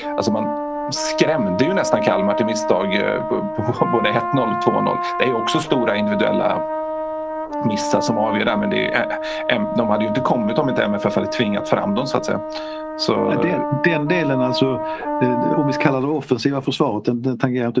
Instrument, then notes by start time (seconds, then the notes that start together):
trombone
0.00 D4
0.94 D#4
3.76 F4
5.64 D#4
7.49 D4
8.45 D#4
13.13 D4
14.05 D#4
15.04 D4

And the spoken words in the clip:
alltså man skrämde ju nästan Kalmar till misstag eh, på både 1-0 och 2-0. Det är också stora individuella missar som avgör där. men det är, de hade ju inte kommit om inte MFF hade tvingat fram dem så att säga. Så... Den, den, delen alltså, eh, om vi kallar det offensiva försvaret, den, den tangerar inte.